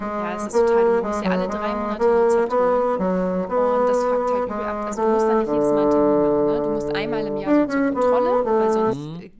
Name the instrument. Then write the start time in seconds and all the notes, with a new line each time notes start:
bassoon
0.00 G#3
0.52 A#3
1.02 G#3
1.23 F#3
1.47 G#3
1.98 A#3
2.48 B3
2.98 F#3
3.48 B3
4.48 G#3
4.95 A3
5.45 D3
7.44 D4
7.67 C#4
7.94 B3
8.44 A3